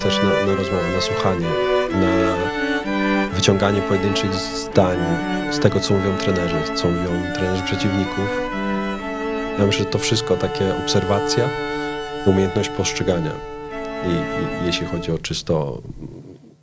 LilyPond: <<
  \new Staff \with { instrumentName = "violin" } { \time 4/4 \tempo 4 = 127 d''4 e''2 d''4 | e''4 fis''4 g''4 e''4~ | e''2 fis''2 | e''2. fis''4~ |
fis''2 e''2~ | e''4 fis''2.~ | fis''1~ | fis''4 e''2. | }
  \new Staff \with { instrumentName = "violin" } { \time 4/4 b'4 c''2 b'4 | a'2 b'4 a'4~ | a'1~ | a'1~ |
a'4 b'2 a'4~ | a'1~ | a'1~ | a'1 | }
  \new Staff \with { instrumentName = "viola" } { \time 4/4 g'2 a'4 fis'4 | e'4 d'8 cis'8 d'4 cis'4~ | cis'2 d'2 | cis'2. d'4~ |
d'2. cis'4~ | cis'4 d'2.~ | d'1~ | d'4 cis'2. | }
  \new Staff \with { instrumentName = "cello" } { \time 4/4 g4 c'8 b8 a4 b4 | cis'4 d'4 g4 a4~ | a2 d8 e8 fis8 d8 | a2. d'4 |
cis'4 b4 g4 a4~ | a4 d2.~ | d1~ | d4 a2. | }
>>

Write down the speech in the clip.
też na, na rozmowy, na słuchanie, na wyciąganie pojedynczych zdań z tego, co mówią trenerzy, co mówią trenerzy przeciwników. Ja myślę, że to wszystko takie obserwacja, umiejętność postrzegania. I, i jeśli chodzi o czysto